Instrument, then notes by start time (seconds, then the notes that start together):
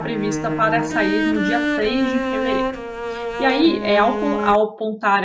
cello
0.00 D#3
0.90 D#4
1.35 D4
1.85 C4
2.74 A#3
3.64 G#3